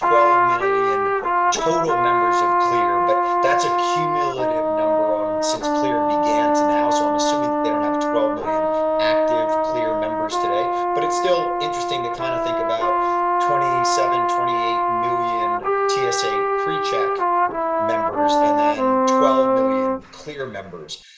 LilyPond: \new Staff \with { instrumentName = "trombone" } { \time 4/4 \tempo 4 = 96 f'4 g'4 f'8 e'8 f'4~ | f'2. dis'4~ | dis'4 d'2.~ | d'4. dis'2~ dis'8~ |
dis'8 f'2. e'8~ | e'8 f'2.~ f'8~ | f'4 g'2~ g'8 f'8 | e'4 d'4 c'2 | }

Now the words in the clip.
12 million total members of Clear, but that's a cumulative number on since Clear began to now. So I'm assuming that they don't have 12 million active Clear members today, but it's still interesting to kind of think about 27, 28 million TSA pre-check members and then 12 million Clear members.